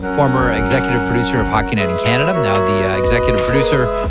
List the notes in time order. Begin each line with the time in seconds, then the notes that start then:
0.00 F#3 C#4 A#4 F#5
1.74 G#3 G#4 B4 E5
2.32 A#3 F#4 C#5
2.89 B3 B4 D#5
3.49 A#3 G#4
3.78 G#3 E5